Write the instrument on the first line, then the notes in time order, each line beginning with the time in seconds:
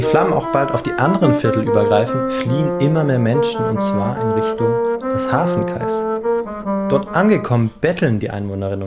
bassoon
0.00 D#3
0.41 E4
0.82 F4
1.02 E4
1.20 D4
1.43 C4
1.65 A#3
2.05 C4
2.45 F3
3.32 A#3
3.52 A3
3.73 G3
4.13 A3
4.57 A#3
5.00 C4
5.40 F3
5.78 A3
6.22 A#3
6.44 G#3
6.64 G3
7.04 G#3